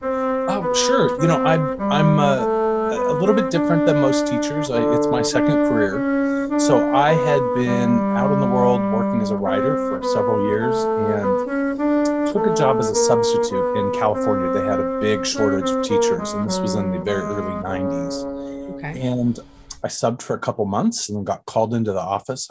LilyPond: \new Staff \with { instrumentName = "bassoon" } { \time 4/4 \tempo 4 = 102 c'4 b4 c'4 g4 | a4 b8 c'8 d'2 | d4 d'4 cis'4 d'4 | b4 g2. |
c'4 b4 a4 b8 cis'8 | d'4 a4 ais4 b4 | c'2 cis'8 c'8 ais8 gis8 | fis4 gis4 cis2 | }